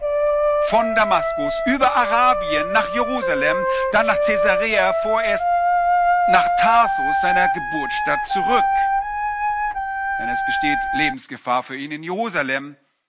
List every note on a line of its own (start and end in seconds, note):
0.00 0.68 D5
0.68 1.76 E5
1.78 3.20 D5
3.20 3.93 C5
3.94 4.66 D5
4.67 5.38 E5
5.38 6.82 F5
6.82 7.53 G5
7.53 8.25 G#5
8.28 9.00 G5
9.00 9.73 G#5
9.73 11.14 G5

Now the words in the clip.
von Damaskus über Arabien nach Jerusalem, dann nach Caesarea, vorerst nach Tarsus, seiner Geburtsstadt, zurück. Denn es besteht Lebensgefahr für ihn in Jerusalem